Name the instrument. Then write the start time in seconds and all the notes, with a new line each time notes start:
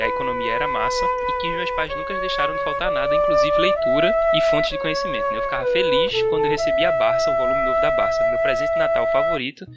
flute
0.00 B4
1.88 C#5
2.82 D5
3.75 E5
4.70 C#5
5.62 B4
6.12 A4
6.57 E5